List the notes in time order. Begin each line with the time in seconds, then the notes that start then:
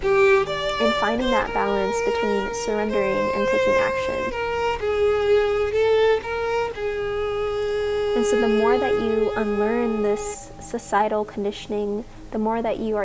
0.02 G4
0.46 D5
1.20 C5
1.45 A#4
2.89 C5
4.31 A#4
4.80 G#4
5.72 A4
6.22 A#4
6.75 G#4